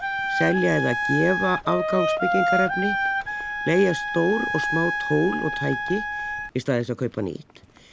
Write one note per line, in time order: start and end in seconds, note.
0.00 0.52 G5
0.52 1.60 G#5
1.64 2.18 D#5
2.18 2.68 F5
2.68 3.22 G5
3.25 6.49 G#5